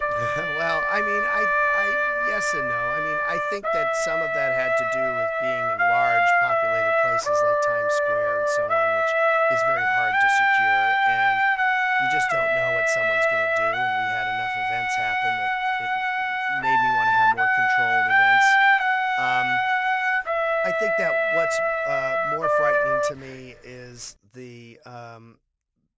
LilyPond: \new Staff \with { instrumentName = "trumpet" } { \time 4/4 \tempo 4 = 83 d''1~ | d''4 e''2. | f''4 e''4 d''2 | e''4. fis''8 g''2 |
fis''4 e''2 fis''4~ | fis''2. a''4 | fis''4 g''4 fis''2 | e''2. d''4 | }